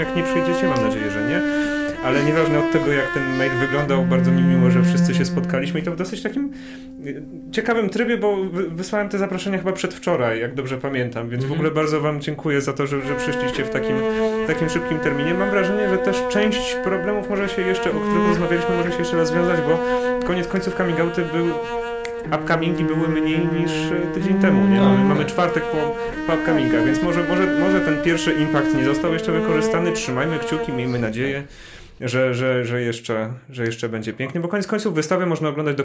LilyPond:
\new Staff \with { instrumentName = "cello" } { \time 4/4 \tempo 4 = 62 c'4 d'4 e'4 f'4 | f2 c'2~ | c'1~ | c'4. b8 a4 b4~ |
b2 ais8 gis8 ais8 b8~ | b4 ais2 dis4~ | dis4 g4 ais4 dis'4 | d'4 dis'4 a4 ais4 | }